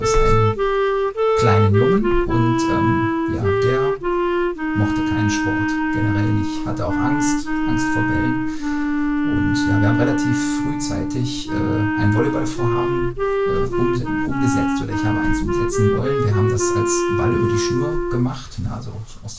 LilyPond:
\new Staff \with { instrumentName = "clarinet" } { \time 4/4 \tempo 4 = 105 a'4 g'4 a'4 g'8 f'8 | e'2 g'4 f'4 | dis'1 | d'4 dis'2 d'4~ |
d'1 | dis'2 f'4 g'4 | f'8 dis'8 cis'4 dis'4 f'8 g'8 | gis'8 fis'8 f'2. | }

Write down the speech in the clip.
es einen kleinen Jungen und ähm, ja, der mochte keinen Sport, generell nicht, hatte auch Angst, Angst vor Bällen. Und ja, wir haben relativ frühzeitig äh, ein Volleyballvorhaben äh, um, umgesetzt oder ich habe eins umsetzen wollen. Wir haben das als Ball über die Schnur gemacht, also aus